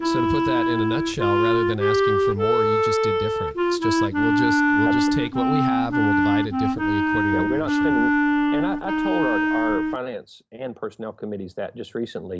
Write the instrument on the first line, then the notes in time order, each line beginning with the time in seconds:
clarinet
0.00 E4
1.17 F4
1.77 G4
2.35 A4
3.55 F4
3.78 E4
4.11 D4
5.31 C4
5.88 D4
6.48 C4
6.75 D#4
7.63 D4
8.84 D#4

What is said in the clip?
So to put that in a nutshell, rather than asking for more, you just did different. It's just like we'll just we'll Absolutely. just take what we have and we'll divide it differently according yeah, to. we're not mission. spending and I, I told our, our finance and personnel committees that just recently.